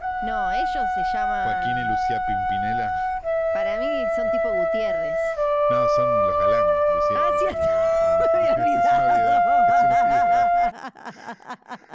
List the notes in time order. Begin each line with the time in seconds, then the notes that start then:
0.00 F#5
3.22 E5
5.36 D5
7.52 E5
8.57 F5